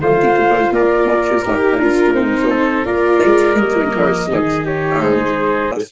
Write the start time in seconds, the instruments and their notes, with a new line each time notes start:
0.00 tuba A3, viola F4, trumpet C5, flute F5
0.72 tuba A#3, trumpet A#4, flute D5
1.42 tuba D#4, viola G4, flute A#4
1.78 tuba D4, viola F4
2.13 tuba C4, viola D#4, flute C5
2.49 trumpet A4
2.84 tuba A#3, viola F4, trumpet A#4, flute D5
3.24 tuba G#3
3.56 tuba G3, viola A#3, flute D#5
3.94 tuba F3
4.30 tuba D#3, viola D#4, trumpet G#4
4.65 trumpet G4, flute C#5
5.01 tuba G#3, trumpet G#4, flute C5